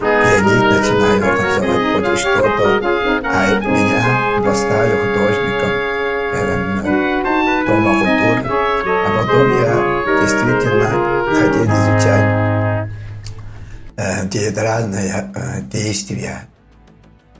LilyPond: <<
  \new Staff \with { instrumentName = "oboe" } { \time 4/4 \tempo 4 = 149 gis'4 ais'4 b'4 cis''4 | dis''4 f''4 dis''4 f''4 | fis''4 gis''2 f''4~ | f''1~ |
f''4 fis''4 a''4 gis''4~ | gis''4 e''4 dis''2 | cis''2 c''4 ais'4~ | ais'4 gis'2. | }
  \new Staff \with { instrumentName = "trumpet" } { \time 4/4 dis'4 ais'4. gis'8 f'8 ais'8 | gis'4. cis''8 c''8 ais'8 gis'4 | ais'4 gis'4 c''4 cis''4~ | cis''1~ |
cis''4 b'4 c''8 b'4 cis''8 | dis''4 cis''2 c''4 | gis'4 ais'4. gis'4. | g'4 dis'2. | }
  \new Staff \with { instrumentName = "saxophone" } { \time 4/4 b4 dis'2 cis'8 fis'8 | f'8 dis'8 f'8 g'8 gis'8 fis'8 f'8 dis'8 | cis'4 dis'4 gis'2~ | gis'1~ |
gis'4 fis'2 e'4 | dis'4 gis'4 a'4 gis'8 fis'8 | f'4 dis'4. f'16 fis'16 f'4 | dis'8 cis'8 c'2. | }
  \new Staff \with { instrumentName = "tuba" } { \time 4/4 gis4 g4 gis4 ais4 | c'4 cis'4 gis4 cis'8 c'8 | ais4 c'4 gis4 cis'4~ | cis'1~ |
cis'4 d'4 dis'4 e'4 | c'4 cis'4 fis4 gis4 | cis4 g4 gis4 cis4 | dis4 gis,2. | }
>>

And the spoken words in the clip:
для них начинаю организовать что-то, а меня поставили художником Дома культуры. А потом я действительно хотел изучать театральное э, действие.